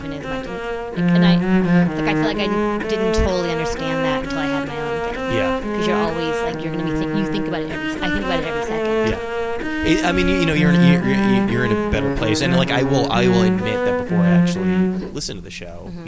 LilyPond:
\new Staff \with { instrumentName = "cello" } { \time 4/4 \tempo 4 = 128 cis'8 c'8 ais4 f4 fis8 f8 | dis4 gis4 a4 ais4 | c'4 cis'4 ais4 c'4 | gis4 ais4 dis2~ |
dis8 dis'8 d'8 c'8 ais8 a4 ais8~ | ais8 dis'4 cis'4 f4 g8~ | g8 gis4 cis8 dis8 f8 cis4 | fis4 b4 f4 fis4 | }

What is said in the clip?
in it as much. And and I, like, I feel like I didn't totally understand that until I had my own thing. yeah, because you're always like you're going to be th- you think about it every. I think about it every second. yeah. It, I mean, you, you know, you're in, you're you're in a better place, and like I will I will admit that before I actually listen to the show, Mhm.